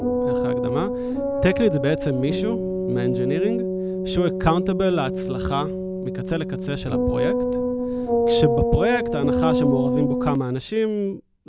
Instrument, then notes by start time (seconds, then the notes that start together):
tuba
0.00 B3
1.14 C#4
2.27 F#3
6.90 B3
8.06 A#3
9.22 B3